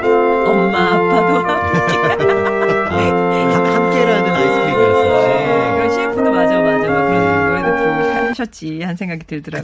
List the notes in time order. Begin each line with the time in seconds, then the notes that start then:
0.00 A3 C4 F4 F5
0.37 G4
0.73 F3 F4 A4
1.44 A#3 A#4 D5
2.17 G3 G4 E5
2.89 F3 C4 A4 F5
4.36 G3 A#4
4.69 A3 F4 C5
5.06 D#4
5.43 A#3 C#4 A#4
6.15 C4 D#4 D#5
6.50 G#4
6.86 C#4 F5
7.60 A#3 A#4 G5